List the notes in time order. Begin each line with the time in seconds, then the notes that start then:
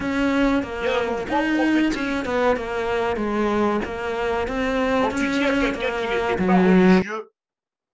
0.00 C#4
0.62 A#3
1.28 D#4
1.94 C#4
2.25 B3
2.56 A#3
3.16 G#3
3.84 A#3
4.47 C4
5.10 C#4
5.74 A#3
6.38 F#3